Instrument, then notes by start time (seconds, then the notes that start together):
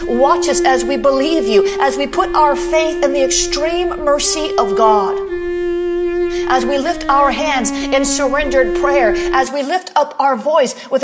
viola
0.00 F4
1.04 G4
2.11 F4
4.22 G4
5.27 F4
6.82 D#4
7.36 C#4
8.44 F4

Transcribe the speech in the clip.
Watch us as we believe you, as we put our faith in the extreme mercy of God. As we lift our hands in surrendered prayer, as we lift up our voice with